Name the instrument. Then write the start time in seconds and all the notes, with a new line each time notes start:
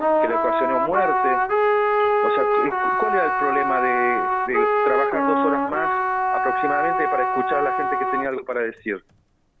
trombone
0.00 D#4
0.29 E4
0.94 F#4
1.49 G#4
2.70 F#4
4.53 G#4
5.12 C#4
5.73 F#4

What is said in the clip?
que le ocasionó muerte. O sea, ¿cuál era el problema de, de trabajar dos horas más aproximadamente para escuchar a la gente que tenía algo para decir?